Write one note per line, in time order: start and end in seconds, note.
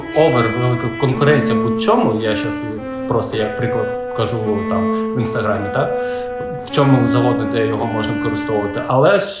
0.00 1.11 E4
1.12 2.23 A3
2.23 2.76 D4
2.76 3.32 C4
3.35 4.45 B3
4.45 5.57 A3
5.57 6.68 B3
6.68 7.79 C#4
7.82 8.90 D4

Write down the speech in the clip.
овер велика конкуренція будь-чому. Я зараз просто як приклад кажу там в інстаграмі, так в чому заводне, де його можна використовувати, але